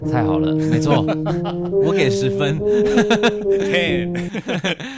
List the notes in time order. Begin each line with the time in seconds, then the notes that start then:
0.01 D#3
1.27 F3
1.70 G3
2.58 G#3
3.43 G3
3.86 F3